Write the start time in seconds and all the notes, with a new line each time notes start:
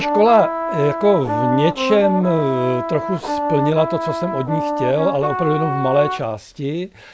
0.00 D4
0.24 E4
1.26 D4
1.75 C4
2.00 D4
2.22 E4
3.26 D4
3.73 E4
4.46 D4
4.94 C#4
5.21 F#4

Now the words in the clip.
škola jako v něčem e, trochu splnila to, co jsem od ní chtěl, ale opravdu jenom v malé části.